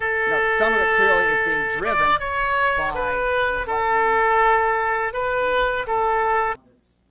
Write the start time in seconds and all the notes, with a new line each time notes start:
0.00 A4
1.84 D5
2.20 C#5
2.94 B4
3.67 A4
5.13 B4
5.86 A4